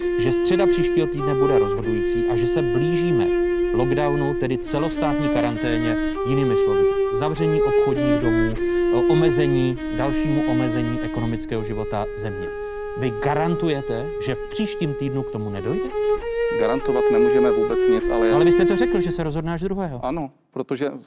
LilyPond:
\new Staff \with { instrumentName = "viola" } { \time 4/4 \tempo 4 = 100 f'2 g'4 f'4~ | f'2.~ f'8. dis'16~ | dis'16 d'4 dis'4 g'4.~ g'16~ | g'16 gis'4 d'8 e'8 f'4.~ f'16~ |
f'16 dis'2. gis'8.~ | gis'1~ | gis'2 fis'8 gis'8 ais'4 | gis'4. fis'8 f'2 | }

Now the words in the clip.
že středa příštího týdne bude rozhodující a že se blížíme lockdownu, tedy celostátní karanténě, jinými slovy, zavření obchodních domů, omezení, dalšímu omezení ekonomického života země. Vy garantujete, že v příštím týdnu k tomu nedojde? Garantovat nemůžeme vůbec nic, ale... Ale vy jste to řekl, že se rozhodne až druhého. Ano, protože